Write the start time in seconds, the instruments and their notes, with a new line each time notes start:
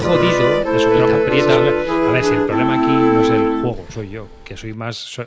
0.00 bassoon G#3, clarinet F4 D5, viola B4
0.62 bassoon A3, clarinet E4 C5, viola A4
0.89 clarinet B4
1.26 bassoon D3, clarinet F4
1.85 bassoon E3, clarinet E4, viola G#4
2.19 clarinet D4
2.48 bassoon A3, clarinet C4 A4, viola E4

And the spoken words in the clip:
Que jodido es un y gran juego- aprieta- es un A ver, si el problema aquí no es el juego, soy yo, que soy más.